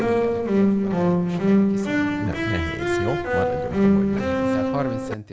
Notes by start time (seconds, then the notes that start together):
0.00 A#3
0.46 G3
0.91 F3
1.38 G3
1.85 D4
2.34 E4
2.78 F4
3.24 B3
3.72 G3
4.18 C4